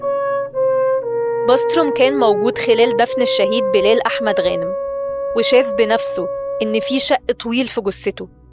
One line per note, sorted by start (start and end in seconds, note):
0.00 0.49 C#5
0.53 1.02 C5
1.02 2.02 A#4
2.02 2.52 G#4
2.54 3.05 A#4
3.06 4.06 C5
4.06 7.09 C#5